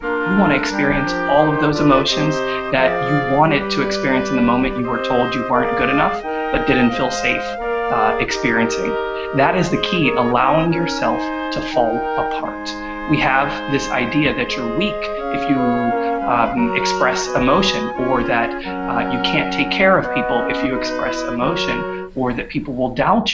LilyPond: <<
  \new Staff \with { instrumentName = "flute" } { \time 4/4 \tempo 4 = 87 ais'2 c''8 d''8 dis''4 | f''4 d''2 dis''4 | f''4 g''4 f''2 | dis''2. gis''4~ |
gis''4 g''4 gis''2~ | gis''4 dis''4 f''2 | ais''4 gis''2 fis''4~ | fis''4 dis''2 cis''4 | }
  \new Staff \with { instrumentName = "oboe" } { \time 4/4 f'4 g'4. b'8 c''4 | d''4 b'2 c''4 | d''4 dis''2 d''4 | ais'2 c''8 cis''8 dis''8 ais'8 |
c''4 ais'4 c''2~ | c''2 cis''4. b'8 | ais'4 dis''4 cis''8 gis'8 ais'4~ | ais'4 fis'4 b'4 ais'4 | }
  \new Staff \with { instrumentName = "clarinet" } { \time 4/4 d'2 dis'8 f'8 g'4 | gis'4 g'2. | gis'4 ais'4 c''4 ais'8 gis'8 | g'2 gis'4 dis'4~ |
dis'1~ | dis'4 gis'2 cis'4 | fis'2 f'4 cis'4~ | cis'4 b8 cis'8 dis'8 e'8 fis'4 | }
  \new Staff \with { instrumentName = "bassoon" } { \time 4/4 ais8 a8 g8 f8 dis8 d8 c4 | f4 g2 c'4 | ais8 gis8 dis'4 gis4 ais4 | dis2 gis8 ais8 c'8 cis'8 |
dis'4 dis4 gis2~ | gis2 cis'8 b8 ais8 gis8 | fis4 b4 cis'4 fis4~ | fis4 b4 b,4 fis4 | }
>>